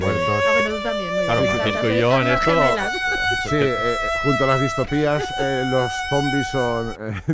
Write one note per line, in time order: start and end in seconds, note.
0.01 0.69 C#5
0.69 2.08 D5
2.09 2.78 E5
2.78 3.47 F#5
3.47 4.86 E5
4.88 6.96 F#5